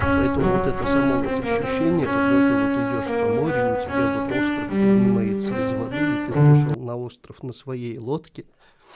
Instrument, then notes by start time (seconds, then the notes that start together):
double bass
0.00 C#4
0.42 F#3
0.83 C#4
1.24 C4
1.42 A#3
1.62 C4
2.05 C#4
3.06 A#3
3.47 B3
3.88 C#4
4.30 D4
4.69 G3
5.50 C4
5.91 D4
6.34 D3